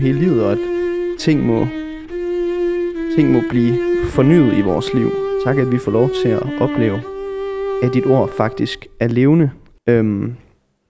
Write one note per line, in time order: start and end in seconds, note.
0.00 1.17 F4
1.18 2.05 D#4
2.10 2.94 F4
2.94 3.51 E4
3.51 4.10 F4
4.12 4.68 D4
4.68 5.84 G4
5.86 6.44 F#4
6.44 7.02 D4
7.02 8.76 G4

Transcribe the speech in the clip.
hele livet, og at ting må, ting må blive fornyet i vores liv. Tak, at vi får lov til at opleve, at dit ord faktisk er levende, øhm,